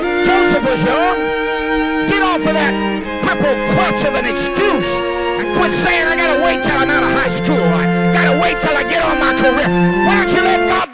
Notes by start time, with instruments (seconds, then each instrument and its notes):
0.00 cello D4, viola F4, violin A#4 F5
0.61 viola D#4, cello D#4, violin G5
2.39 cello G3, violin A#5
3.03 cello G#3, violin C5 G#5
4.24 cello C#4, viola F4, violin C#5
4.52 cello C4
4.81 cello A#3, violin A#5
5.41 cello G#3, violin C5 G#5
5.75 cello A#3
6.03 cello C4, violin G5
6.63 cello C3, viola E4
7.24 cello F3, viola A4, violin F5
8.43 cello F4
9.04 cello C4, viola E4, violin G5
9.62 cello F3, viola F4, violin A5
9.93 cello G3
10.20 cello A3, violin F5